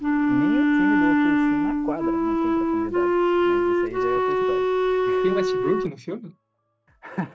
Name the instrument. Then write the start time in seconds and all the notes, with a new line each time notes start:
clarinet
0.00 D4
1.96 E4
2.90 F4
3.90 F#4